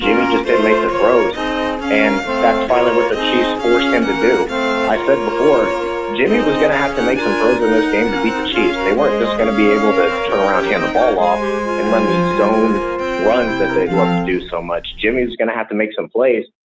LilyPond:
<<
  \new Staff \with { instrumentName = "violin" } { \time 4/4 \tempo 4 = 134 ais'4 c''4 cis''4 dis''4 | f''2 cis''4 dis''4 | f''4 fis''4 f''4 cis''4~ | cis''2 dis''4 f''8 fis''8 |
gis''4 fis''2 f''4 | dis''4 f''2 g''4~ | g''4 gis''2.~ | gis''4 g''2 f''4 | }
  \new Staff \with { instrumentName = "saxophone" } { \time 4/4 f'4 c''4. ais'8 gis'4~ | gis'8 ais'8 c''4 ais'4 gis'4~ | gis'4 ais'4 c''4 ais'4~ | ais'2 gis'2 |
ais'2. gis'8 ais'8 | c''4 cis''2~ cis''8 c''16 ais'16 | dis''8 cis''8 c''2.~ | c''2~ c''8 ais'8 a'4 | }
  \new Staff \with { instrumentName = "clarinet" } { \time 4/4 cis'4 f'2 dis'4 | cis'4 c'4 f'4 dis'4 | cis'2 c'4 f'4~ | f'2 dis'4 cis'8 dis'8 |
f'4 dis'4 cis'8 dis'8 f'8 fis'8 | gis'2 ais'4. g'8 | dis'4 gis'8 g'8 f'2~ | f'2 e'4 c'4 | }
  \new Staff \with { instrumentName = "cello" } { \time 4/4 ais4 a4 ais4 c'4 | cis'4 a4 ais4 c'4 | cis'4 ais4 a4 ais4~ | ais2 c'4 cis'4 |
d'4 dis'4 ais8 c'8 cis'4 | gis4 cis'4. c'16 ais16 dis'8 cis'8 | c'8 ais8 gis4. g8 f8 g8 | gis8 ais8 c'4 c4 f4 | }
>>